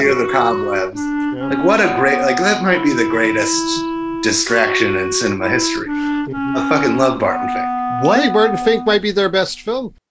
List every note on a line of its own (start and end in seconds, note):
0.00 0.90 F#4
0.92 1.36 D4
1.36 1.78 C#4
1.78 2.67 B3
2.72 4.45 E4
4.45 5.35 F#4
5.38 5.82 E4
5.83 6.28 D4
6.28 7.18 C#4
7.19 8.98 B3